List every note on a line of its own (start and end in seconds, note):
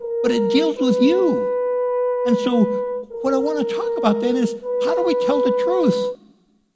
0.00 0.76 A#4
0.76 3.06 B4
3.09 4.62 A#4
4.62 6.15 B4